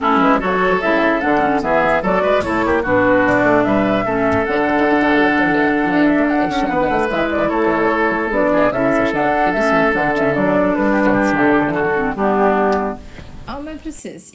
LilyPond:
<<
  \new Staff \with { instrumentName = "flute" } { \time 4/4 \tempo 4 = 148 a'8 b'8 cis''4 e''4 fis''4 | e''4 d''4 cis''4 b'4 | d''4 e''2 fis''4~ | fis''2. e''8 fis''8~ |
fis''4. e''8 d''8 cis''4.~ | cis''8 d''4 e''4 fis''4 e''8~ | e''8 fis''8 e''8 d''4 b'4. | a'2 g'2 | }
  \new Staff \with { instrumentName = "oboe" } { \time 4/4 e'4 a'2. | gis'4 a'8 b'8 a'8 g'8 fis'4~ | fis'4 b'4 a'2~ | a'1~ |
a'8 b'2 a'4.~ | a'4 gis'8 a'2~ a'8~ | a'2. g'16 fis'16 g'8~ | g'4 fis'4 d'2 | }
  \new Staff \with { instrumentName = "clarinet" } { \time 4/4 cis'4 fis'4 e'4 d'8 cis'8 | b4 fis'4 e'4 d'4~ | d'2 cis'4 d'4~ | d'1~ |
d'4. e'2~ e'8~ | e'8 d'4 e'4 d'4 cis'8~ | cis'8 d'8 cis'8 d'2~ d'8~ | d'4. c'8 b2 | }
  \new Staff \with { instrumentName = "bassoon" } { \time 4/4 a8 gis8 fis4 cis4 d4 | e4 fis8 gis8 a8 ais8 b4~ | b8 a8 g4 a4 d4~ | d2~ d8 d'4. |
cis'8 b8 a8 gis4 a4.~ | a8 b4 cis'4 d'4 a8~ | a8 d4 fis4 g4. | d2 g2 | }
>>